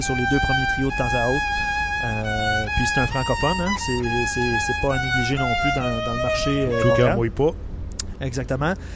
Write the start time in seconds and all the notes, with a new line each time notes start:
0.00 G5
0.89 G#5
2.23 F#5
2.66 G#5
3.11 A#5
3.66 B5
3.78 A#5
4.03 G#5
4.89 F#5
5.36 F5
5.80 D#5
6.71 C#5